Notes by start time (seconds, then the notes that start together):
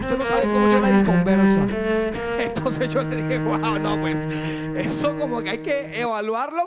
0.01 C4
0.21 A#3
0.42 G#3
0.83 G3
1.06 F3
1.26 G3
1.71 A3
2.13 A#3
2.55 D#3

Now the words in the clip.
usted no sabe cómo yo era de inconversa. Entonces yo le dije, wow, no, pues eso como que hay que evaluarlo